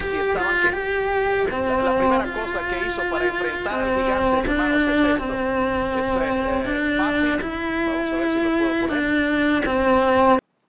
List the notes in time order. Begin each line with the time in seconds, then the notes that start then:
0.00 G4
0.38 F4
0.72 G4
1.51 C4
2.24 F4
3.70 C4
4.46 D4
5.18 C4
6.65 D4
7.41 E4
8.89 D4
9.65 C4